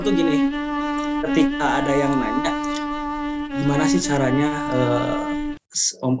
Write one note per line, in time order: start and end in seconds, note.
0.01 0.51 C#4
0.51 1.25 D4
1.25 1.50 C#4
1.50 3.50 D4
3.50 4.00 C#4
4.03 5.55 D4